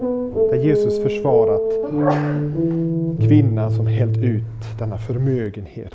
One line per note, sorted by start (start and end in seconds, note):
0.00 0.32 B3
0.34 0.63 A3
0.63 1.26 G#3
1.27 1.89 A3
1.89 2.52 D3
2.53 3.17 E3
3.18 4.44 A2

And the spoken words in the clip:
Där Jesus försvarat kvinnan som hällt ut denna förmögenhet.